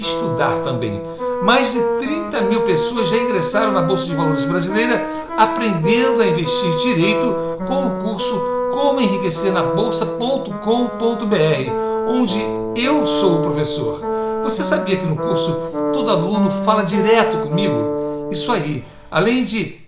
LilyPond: \new Staff \with { instrumentName = "bassoon" } { \time 4/4 \tempo 4 = 103 e2 b4 ais8 gis8 | ais4 b4 c'4 cis'4 | dis'4 e'4 ais4 b4 | e4 fis4 b2 |
e2 gis2 | a4 a,4 d2 | a4 fis4 e4 d4 | g4 a4 d2 | }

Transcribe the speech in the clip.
estudar também. Mais de 30 mil pessoas já ingressaram na Bolsa de Valores brasileira aprendendo a investir direito com o curso Como Enriquecer na Bolsa.com.br, onde eu sou o professor. Você sabia que no curso todo aluno fala direto comigo? Isso aí, além de